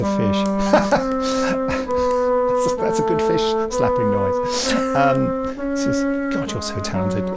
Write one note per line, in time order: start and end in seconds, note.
0.00 0.92 G3
0.94 1.85 C4
1.85 2.76 B3
2.76 3.68 A3
3.69 4.61 B3
4.62 5.54 C4
5.56 6.45 C#4
6.45 6.91 G#3
6.92 7.36 F#3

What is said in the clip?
a fish. that's, a, that's a good fish slapping noise. Um, is- God, you're so talented.